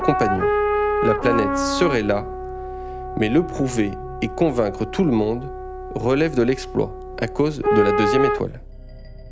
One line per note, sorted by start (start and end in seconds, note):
0.00 0.39 F#4
0.39 1.19 G#4
1.21 1.99 C#4
1.99 7.59 F#4
7.63 8.39 G#4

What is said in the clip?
compagnon. La planète serait là, mais le prouver et convaincre tout le monde relève de l'exploit à cause de la deuxième étoile.